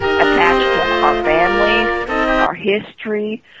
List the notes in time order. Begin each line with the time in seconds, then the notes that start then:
0.00 D#4 G4 A#4 D#5
0.21 D4
0.42 C4 C5
0.62 A#3
0.82 A3 F4
1.23 A#3 A#4 D5
2.07 C4 D#4 A4 D#5
2.26 G4